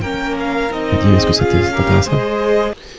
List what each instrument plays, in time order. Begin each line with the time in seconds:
0.00 cello A#3, viola C#4, violin A#4 G5
0.39 violin F5
0.69 cello C4, viola D#4, violin D#5
1.04 violin G#4
1.36 cello C#4, viola F4, violin F5
1.71 viola G4, violin A#4
2.03 cello G#3, viola G#4, violin C5 D#5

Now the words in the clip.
Elle m'a dit est-ce que ça te- ça t'intéresserait?